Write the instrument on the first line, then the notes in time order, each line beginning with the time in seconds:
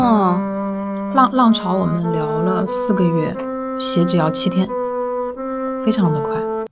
bassoon
0.00 G3
1.35 G#3
2.02 A3
2.65 B3
3.32 C4
4.66 B3
5.35 C4
5.99 A3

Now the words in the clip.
哦浪浪潮我们聊了四个月，写只要七天，非常的快。